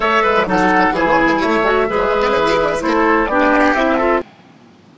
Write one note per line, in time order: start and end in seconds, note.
0.00 0.23 A3
0.00 0.46 A4
0.00 0.22 C#5
0.00 0.47 E5
0.22 0.46 G#3
0.22 0.46 B4
0.46 0.91 F#3
0.46 0.93 D#4
0.46 0.94 A4
0.46 0.94 F#5
0.91 1.38 E3
0.91 1.63 E4
0.91 1.40 G#4
0.91 1.41 G#5
1.40 1.89 A3
1.40 1.87 C#5
1.40 2.81 E5
1.63 1.87 F#4
1.88 2.35 G#3
1.88 2.79 G#4
1.88 2.83 B4
2.35 2.81 E3
2.79 3.27 A3
2.79 3.26 E4
2.79 3.29 A4
2.79 3.26 C5
3.26 3.74 B3
3.26 3.75 D4
3.26 3.97 G4
3.26 3.73 D5
3.74 4.21 C4
3.74 3.98 E4
3.74 4.21 E5
3.97 4.22 F4
3.97 4.20 A4